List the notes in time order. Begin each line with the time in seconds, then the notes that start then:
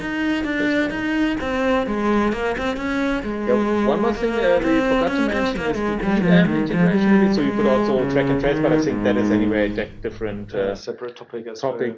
0.00 D#4
0.44 D4
0.90 D#4
1.40 C4
1.86 G#3
2.32 A#3
2.57 C4
2.76 C#4
3.23 G#3
4.15 A#3
4.62 C4
5.07 C#4
5.32 C4
5.56 A#3
5.74 G#3
6.02 G3
6.21 F3
6.46 D#3
6.73 F3
6.90 G3
7.40 G#3
7.97 C#3
8.44 D#3
8.88 G#2